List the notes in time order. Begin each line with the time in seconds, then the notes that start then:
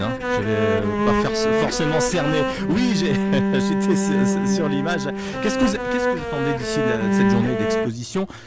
0.00 C4
0.21 B3
0.43 A3
0.83 G#3
1.25 A3
1.70 B3
2.13 C4
2.56 G3
5.32 C4
5.76 B3
6.17 A#3
6.61 A3
6.99 G3
7.46 A3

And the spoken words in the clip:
Hein. Je vais euh, pas faire forcément cerner. Oui, j'étais sur, sur l'image. Qu'est-ce que vous, qu'est-ce que vous attendez d'ici de, cette journée d'exposition?